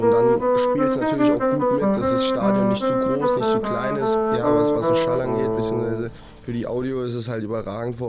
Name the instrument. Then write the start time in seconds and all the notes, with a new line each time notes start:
bassoon
0.00 A#3
0.38 B3
0.77 C4
1.00 D#4
1.17 D4
1.39 C4
1.58 B3
1.80 G3
1.99 C4
2.39 G3
2.79 C4
3.20 B3
3.39 A3
3.62 G#3
3.99 A3
4.41 D3
4.79 E3
5.22 A2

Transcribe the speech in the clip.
Und dann spielt es natürlich auch gut mit, dass das Stadion nicht zu groß, nicht zu klein ist. Ja, was, was den Schall angeht, beziehungsweise für die Audio ist es halt überragend vor